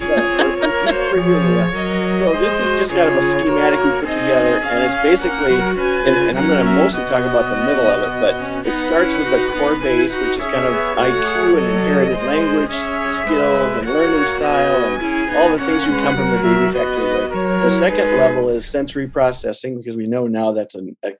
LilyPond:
<<
  \new Staff \with { instrumentName = "violin" } { \time 4/4 \tempo 4 = 104 cis''2. dis''4~ | dis''4 cis''2 dis''4 | f''4 fis''4 gis''4 fis''8 e''8 | dis''2. fis''4~ |
fis''4 gis''8 fis''8 e''4 fis''4 | dis''2 e''2 | fis''4 gis''2 fis''4~ | fis''8 e''8 dis''4 cis''4 b'4 | }
  \new Staff \with { instrumentName = "oboe" } { \time 4/4 gis'4 ais'8 c''8 cis''2 | c''4 gis'4 ais'4 gis'4~ | gis'4 ais'8 b'16 ais'16 b'4 ais'4 | fis'2. b'4~ |
b'2 cis''2~ | cis''4 c''4 cis''4 b'4 | cis''4 dis''4 gis'4 cis''8 b'8 | ais'4 b'4 ais'4 gis'4 | }
  \new Staff \with { instrumentName = "viola" } { \time 4/4 f'4. fis'8 gis'4 ais'4 | gis'8 fis'8 f'4 fis'4 dis'4 | cis'4. fis'4 f'8 cis'4 | b2~ b8 cis'8 dis'8 e'8 |
fis'8 dis'8 e'8 fis'8 gis'4 fis'8 gis'8 | a'4 gis'2. | fis'2 e'8 dis'8 cis'4 | fis'2~ fis'8 e'8 dis'4 | }
  \new Staff \with { instrumentName = "cello" } { \time 4/4 cis'8 c'8 ais4 f4 fis4 | gis4 cis4 ais4 c'4 | cis'4 ais8 fis8 cis'8 cis8 fis4 | b,2. b8 cis'8 |
dis'8 b8 e'8 dis'8 cis'8 b8 a4 | fis4 gis4 cis'4 gis4 | ais4 b4 cis'8 b8 ais8 gis8 | fis4 b4 fis4 gis4 | }
>>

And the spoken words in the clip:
yeah, is for you, Leah. So this is just kind of a schematic we put together, and it's basically, and, and I'm going to mostly talk about the middle of it, but it starts with the core base, which is kind of IQ and inherited language skills and learning style and all the things you come from the baby factory with. The second level is sensory processing because we know now that's an